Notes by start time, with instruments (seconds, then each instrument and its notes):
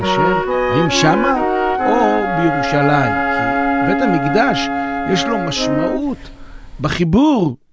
0.00 bassoon F#3, clarinet F#4, oboe A#4, flute A#5
0.44 bassoon B3, oboe D#5, flute G#5
0.85 bassoon C#4, clarinet F4, oboe C#5
1.10 oboe B4
1.33 bassoon D#4, clarinet F#4, oboe A#4, flute F#5
1.77 bassoon C4, clarinet D#4, oboe G#4
2.21 clarinet C#4, bassoon C#4, flute F5
3.12 bassoon C#3
5.10 bassoon C#4
5.54 bassoon C4, clarinet D#4, flute D#5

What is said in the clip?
השם, האם שמה או בירושלים? כי בית המקדש יש לו משמעות בחיבור